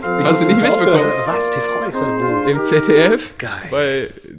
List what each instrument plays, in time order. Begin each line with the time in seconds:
0.00 tuba F3, trombone C4, horn A4, trumpet F5
0.64 tuba A3, trombone F4, horn C5
0.96 trumpet D#5
1.26 tuba A#3, horn A#4, trumpet D5
1.90 tuba C4, trombone D#4, horn G#4, trumpet C5
2.21 trombone F4
2.27 tuba D4
2.53 tuba D#4, horn G4, trombone G4, trumpet A#4